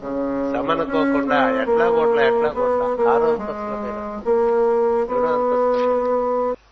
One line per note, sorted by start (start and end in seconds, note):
0.00 0.85 C#3
0.86 1.25 C#4
1.25 1.65 C4
1.65 2.49 A#3
2.54 2.96 B3
2.97 3.37 A#3
3.37 4.22 G#3
4.24 5.07 A#3
5.07 6.55 B3